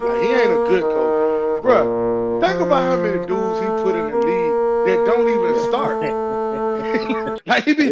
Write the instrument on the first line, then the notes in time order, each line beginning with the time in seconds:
bassoon
0.00 A#3
0.78 D#3
1.63 A#2
2.45 F3
3.28 A3
4.11 A#3
5.74 A3